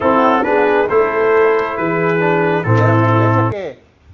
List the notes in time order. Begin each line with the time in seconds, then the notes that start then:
0.00 C4 E4 A4
0.43 B3 D4 G#4 B4
0.88 A3 E4 A4 C5
1.77 E3 G#4 B4
2.19 D4
2.63 A2 C4 E4 A4